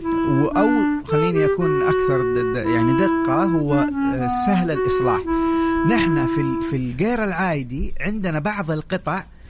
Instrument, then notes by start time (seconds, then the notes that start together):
clarinet
0.00 E4
0.49 D4
1.07 A4
1.32 G4
1.57 F#4
2.60 E4
3.65 D4
3.89 C#4
4.15 B3
4.72 F#4
5.22 E4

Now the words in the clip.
أو خليني أكون أكثر يعني دقة هو آه، سهل الإصلاح. نحن في في الجير العادي عندنا بعض القطع